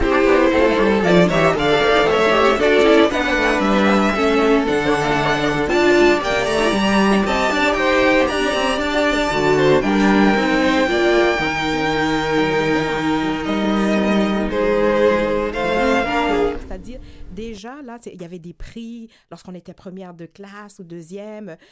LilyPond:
<<
  \new Staff \with { instrumentName = "violin" } { \time 4/4 \tempo 4 = 116 c''2 d''8 e''8 f''4 | e''4 d''4 fis''4 e''4~ | e''4 fis''2 a''4 | g''8 ais''4. a''4 g''4 |
ais''4 a''2 g''4~ | g''1~ | g''2 dis''2 | c''2 f''2 | }
  \new Staff \with { instrumentName = "violin" } { \time 4/4 g'4 a'4. cis''8 d''4 | cis''4 a'4 b'2 | a'2. d''4~ | d''2 dis''8 d''8 c''4 |
d''2~ d''8 c''8 ais'4~ | ais'8 c''8 d''4 ais'2~ | ais'1 | gis'2 c''4 ais'8 gis'8 | }
  \new Staff \with { instrumentName = "viola" } { \time 4/4 e'2 f'8 g'8 a'4~ | a'8 g'8 fis'8 e'8 d'2 | cis'4 d'2 f'4 | g'1~ |
g'2 fis'4 d'4 | dis'4 f'4 dis'2~ | dis'1~ | dis'2~ dis'8 c'8 d'4 | }
  \new Staff \with { instrumentName = "cello" } { \time 4/4 c'8 b8 a8 g8 f8 e8 d8 dis'8 | a4 d'8 cis'8 b8 a8 g4 | a4 d2 d'4 | ais8 a8 g4 c'8 d'8 dis'4 |
d'8 c'8 d'4 d4 g4 | c'4 ais4 dis2~ | dis2 g2 | gis2 a4 ais4 | }
>>